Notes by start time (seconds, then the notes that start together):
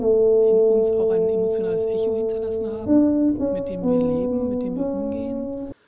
0.00 A3
2.86 D4
3.39 C#4
3.82 B3
4.76 C#4